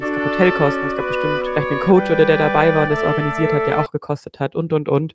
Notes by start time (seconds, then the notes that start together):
0.00 D4 F#4 A4 D5
0.49 C#4
0.96 B3 B4
1.45 C#5
1.92 G3 B4 D5 G5
2.89 A3 A4 E5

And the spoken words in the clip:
Es gab Hotelkosten, es gab bestimmt vielleicht einen Coach oder der dabei war und das organisiert hat, der auch gekostet hat und und und.